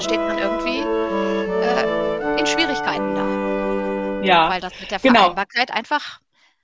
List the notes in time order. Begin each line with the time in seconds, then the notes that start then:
0.00 G#3 E4 B4 E5
0.73 A3 A4 C#5
1.09 G3
1.46 F#3 A3 D5
1.83 E3
2.19 D3 D4 F#5
2.91 G3 G4 B4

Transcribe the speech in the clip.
steht man irgendwie äh, in Schwierigkeiten da. Ja. Weil das mit der genau. Vereinbarkeit einfach